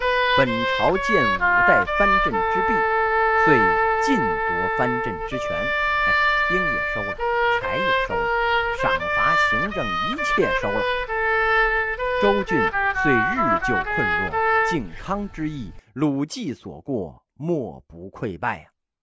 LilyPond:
\new Staff \with { instrumentName = "oboe" } { \time 4/4 \tempo 4 = 130 b'4 c''4 cis''4 f'4 | d''4 a'2.~ | a'2.~ a'8 d''8~ | d''2.~ d''8 ais'8~ |
ais'8 c''4 ais'4. c''8 d''8~ | d''4 dis''4 d''8 c''8 b'4 | a'2 b'4 a'8 g'8 | fis'4 e'8 fis'8 gis'4 a'4 | }